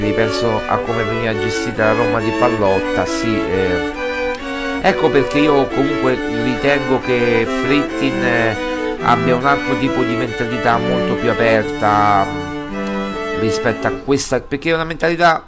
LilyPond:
<<
  \new Staff \with { instrumentName = "violin" } { \time 4/4 \tempo 4 = 137 d''2 e''4 fis''4 | gis''4 a''4 gis''8 fis''8 e''4 | fis''4 g''4 fis''4 d''4~ | d''4 e''4 fis''2 |
g''4 e''4 fis''2~ | fis''8 e''4 fis''4 e''4 fis''8 | e''8 d''4 e''4 fis''4.~ | fis''4 e''2. | }
  \new Staff \with { instrumentName = "violin" } { \time 4/4 a'4 b'4 cis''8 b'8 a'4 | b'4 cis''4 b'4. a'8~ | a'4 b'4 cis''4 b'4~ | b'4 a'2. |
b'4 g'4 c''4. b'8 | a'8 g'4 b'4. a'4~ | a'1~ | a'4 b'4 a'4. g'8 | }
  \new Staff \with { instrumentName = "viola" } { \time 4/4 fis'4. g'4. fis'8 e'8 | d'4 e'4 d'4 e'4 | d'2 cis'4 fis'4 | g'4 e'4 d'2~ |
d'4 c'8 d'16 e'4.~ e'16 dis'8~ | dis'8 b4 d'4 e'4 d'8~ | d'2 cis'8 d'4.~ | d'2. cis'4 | }
  \new Staff \with { instrumentName = "cello" } { \time 4/4 d'8 cis'8 b4 a4 d'8 cis'8 | b4 a4 b4 cis'4 | d'4 b4 ais4 b4~ | b4 cis'4 d'4 c'4 |
b4 c'8 b8 a8 g8 a8 b8~ | b8 e4 b4 cis'4 d'8~ | d'8 fis4 a4 d4.~ | d4 g4 a2 | }
>>